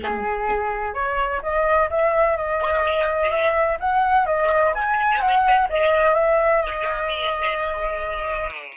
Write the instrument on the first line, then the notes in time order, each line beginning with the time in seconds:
flute
0.03 G#4
0.94 C#5
1.42 D#5
1.90 E5
2.36 D#5
3.30 E5
3.80 F#5
4.26 D#5
4.74 G#5
5.20 F#5
5.69 D#5
6.14 E5
6.61 D#5